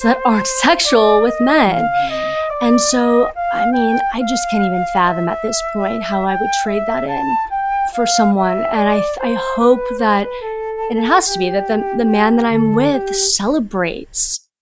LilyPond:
\new Staff \with { instrumentName = "flute" } { \time 4/4 \tempo 4 = 144 c''2 d''4 dis''4 | f''4 dis''4 d''4 dis''4 | f''4 g''4 f''2 | e''2. g''4 |
e''4 a''4 g''4 f''4 | e''4 d''4 c''4 b'4 | c''8 b'8 a'2 g'4~ | g'2 a'4 g'4 | }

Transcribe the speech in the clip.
that aren't sexual with men. Mm-hmm. And so, I mean, I just can't even fathom at this point how I would trade that in for someone. And I, I hope that, and it has to be that the, the man that I'm mm-hmm. with celebrates